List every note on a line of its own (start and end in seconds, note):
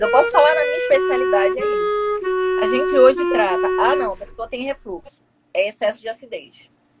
0.00 0.31 A#4
0.32 0.92 B4
0.92 1.55 F#4
1.57 2.20 G#4
2.21 3.14 F#4
3.14 3.45 F4
3.45 4.08 F#4